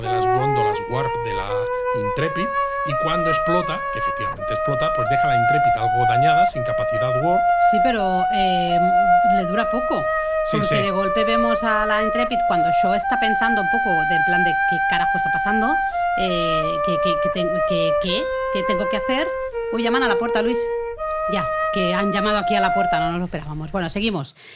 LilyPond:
\new Staff \with { instrumentName = "flute" } { \time 4/4 \tempo 4 = 83 fis'8 gis'8 ais'4 b'4 cis''4 | dis''4 cis''4 dis''4 f''4 | fis''8 f''8 dis''4 f''4 fis''4 | f''4 dis''2 d''4 |
dis''4 f''4 g''2~ | g''2 f''8 dis''8 d''4 | dis''8 d''8 c''2 ais'4~ | ais'4 dis''2 f''4 | }